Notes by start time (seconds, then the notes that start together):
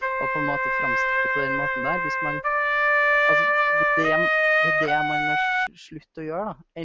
0.01 C5
2.43 D5
4.03 D#5
4.86 F#5